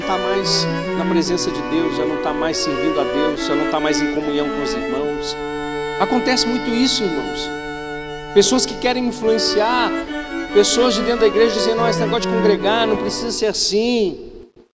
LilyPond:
<<
  \new Staff \with { instrumentName = "violin" } { \time 4/4 \tempo 4 = 143 d''4 cis''2 b'4~ | b'2 cis''4 d''4 | e''4 fis''4 e''2 | fis''1~ |
fis''1~ | fis''2 d''4 e''4 | fis''2 e''4 d''4 | cis''8 d''16 e''16 cis''4 b'2 | }
  \new Staff \with { instrumentName = "violin" } { \time 4/4 cis''8 b'4. ais'4 fis'4~ | fis'2 cis''4. b'8 | a'1~ | a'1~ |
a'1~ | a'1~ | a'4 d''4. cis''4 b'8~ | b'4 ais'4 fis'2 | }
  \new Staff \with { instrumentName = "viola" } { \time 4/4 d'8 fis'8 g'8 cis'8 fis'8 e'8 d'4~ | d'2 fis'2 | e'4 d'4 cis'2 | d'1~ |
d'1~ | d'2 fis'4 e'4 | d'8 e'8 d'8 cis'8 b8 cis'8 d'8 fis'8 | g'8 cis'8 fis'8 e'8 d'2 | }
  \new Staff \with { instrumentName = "cello" } { \time 4/4 b4 e4 fis4 b,4~ | b,4 b4 ais4 b4 | cis'4 d'4 a2 | d1~ |
d1~ | d2 d'4 cis'4 | d'8 cis'8 b8 a8 gis8 ais8 b4 | e4 fis4 b,2 | }
>>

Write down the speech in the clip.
está mais na presença de Deus, já não está mais servindo a Deus, já não está mais em comunhão com os irmãos. Acontece muito isso, irmãos. Pessoas que querem influenciar, pessoas de dentro da igreja dizendo, não, esse negócio de congregar não precisa ser assim.